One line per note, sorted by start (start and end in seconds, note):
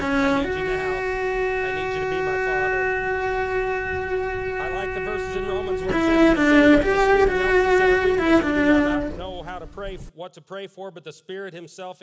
0.00 0.43 C#4
0.43 5.89 F#4
5.92 6.35 E4
6.35 6.81 D4
6.82 7.27 G4
7.27 8.18 F#4
8.18 8.41 E4
8.41 9.10 D4